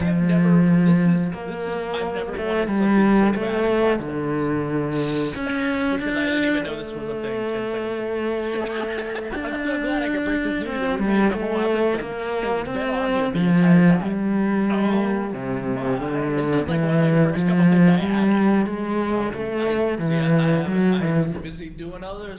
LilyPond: \new Staff \with { instrumentName = "cello" } { \time 4/4 \tempo 4 = 90 f2 ais4. a8 | g4 a4 d2 | cis'4 d'4 a2~ | a2 d'2 |
c'8 g8 a4 ais4 c'4 | f4 g2 c4 | d4 e4 f4 g4 | gis4 a4 e4 fis8 e8 | }